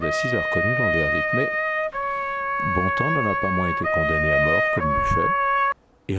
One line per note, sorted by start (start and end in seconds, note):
0.00 1.90 D#5
1.92 3.83 C#5
3.83 4.78 D#5
4.79 5.72 C#5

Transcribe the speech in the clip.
d'assises l'a reconnu dans le verdict. Mais Bontemps n'en a pas moins été condamné à mort comme Buffet, et